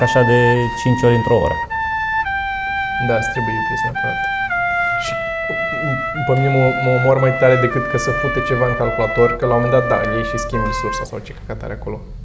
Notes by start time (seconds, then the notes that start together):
0.00 A5
0.55 A#5
1.69 A5
2.24 G5
3.34 A5
3.94 G5
4.49 F5
5.04 E5
6.15 F5
7.16 E5
7.70 D5
8.82 E5
9.41 D5
10.52 C5